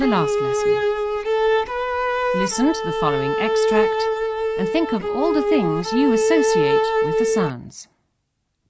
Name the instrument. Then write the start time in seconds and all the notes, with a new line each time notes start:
violin
0.00 G#4
1.24 A4
1.67 B4
2.50 A4
5.01 G#4
5.84 A4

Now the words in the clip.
the last lesson. Listen to the following extract and think of all the things you associate with the sounds.